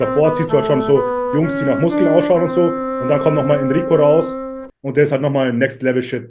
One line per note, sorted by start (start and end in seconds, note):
0.00 0.22 C4
0.22 0.46 B3
0.48 0.94 A3
0.94 1.40 B3
1.40 1.87 C#4
1.89 2.34 D4
2.34 4.68 C4